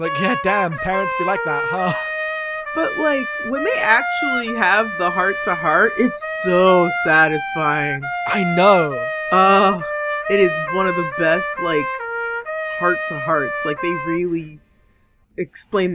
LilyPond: \new Staff \with { instrumentName = "trumpet" } { \time 4/4 \tempo 4 = 135 cis''4 c''8 cis''16 dis''16 c''4 ais'4 | dis''2 d''2 | dis''4 f''4 d''2~ | d''2 dis''4 f''4 |
g''2 f''2 | dis''2 d''4 dis''4 | c''4 d''4 c''4 ais'4 | dis''2 d''4 c''4 | }